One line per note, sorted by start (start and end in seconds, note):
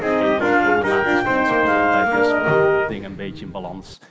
0.00 0.40 C4
0.00 0.39 D#4
0.00 0.22 G#4
0.00 0.42 D#5
0.22 0.39 G4
0.39 0.81 D4
0.39 0.81 F4
0.39 0.59 A#4
0.39 0.83 F5
0.64 0.83 G#4
0.82 1.04 D#4
0.82 1.03 G4
0.82 1.24 A#4
0.82 1.66 G5
1.04 1.25 D4
1.04 1.24 F4
1.24 1.47 C4
1.24 2.07 D#4
1.24 2.08 C5
1.47 1.67 A#3
1.66 2.04 G#3
1.66 2.28 F5
2.04 2.46 A#3
2.11 2.47 D4
2.11 2.94 A#4
2.28 2.90 D#5
2.47 2.88 D#3
2.47 2.88 G4